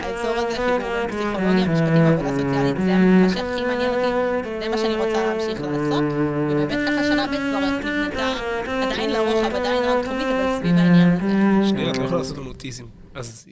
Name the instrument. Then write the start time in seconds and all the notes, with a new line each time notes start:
cello
0.00 A#3
0.56 B3
0.80 A#3
1.10 G#3
1.37 F#3
1.66 E3
2.20 C#3
2.77 F#3
3.33 B3
4.43 A3
5.57 D3
6.69 D4
7.25 C#4
7.82 D4
8.14 C4
8.36 A#3
8.66 C4
8.96 A3
9.50 B3
10.05 C4
10.63 F3
11.19 G3
11.74 C3